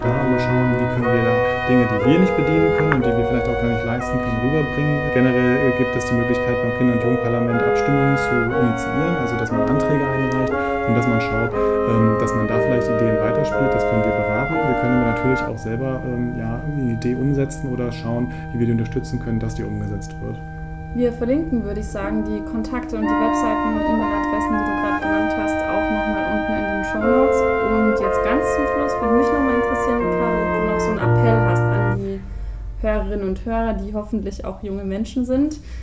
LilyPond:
<<
  \new Staff \with { instrumentName = "trumpet" } { \time 4/4 \tempo 4 = 60 b'4 dis''4 f''4 fis''4 | dis''2.~ dis''8 f''8~ | f''8 fis''4 dis''4 f''4 dis''8~ | dis''4. f''2 g''8~ |
g''1~ | g''2. ais''4~ | ais''8 gis''8 g''2 f''4 | dis''4 d''4 c''4 ais'4 | }
  \new Staff \with { instrumentName = "horn" } { \time 4/4 fis'4 b'2 cis''4 | b'1~ | b'8 ais'4 gis'2~ gis'8~ | gis'8 ais'4 c''4 ais'4.~ |
ais'1~ | ais'1~ | ais'2. c''4~ | c''4 ais'4. a'8 f'4 | }
  \new Staff \with { instrumentName = "trombone" } { \time 4/4 dis'4 fis'4 gis'4 fis'4~ | fis'2.~ fis'8 gis'8~ | gis'8 cis'4 dis'4 cis'4 c'8~ | c'8 dis'2 d'4 dis'8~ |
dis'1~ | dis'2. f'8. dis'16 | f'4 dis'2 c'4 | f'2 dis'4 d'4 | }
  \new Staff \with { instrumentName = "tuba" } { \time 4/4 b,4 b4 ais8 gis8 ais4 | b2. ais8 gis8~ | gis8 ais4 c'4 cis'4 gis8~ | gis8 g4 gis4 ais4 dis8~ |
dis1~ | dis2 dis'4 d'4~ | d'4 dis'2 a4~ | a4 ais4 f4 ais,4 | }
>>